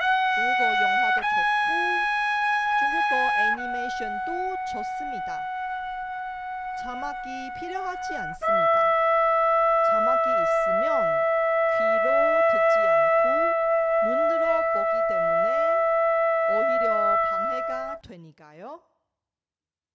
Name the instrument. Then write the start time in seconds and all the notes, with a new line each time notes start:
trumpet
0.00 F#5
1.21 G#5
3.56 F#5
8.41 E5